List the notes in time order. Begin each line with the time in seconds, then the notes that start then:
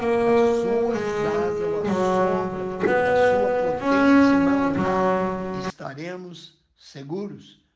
0.00 A#3
0.94 G#3
1.88 F#3
2.86 B3
3.80 C#4
4.75 F#3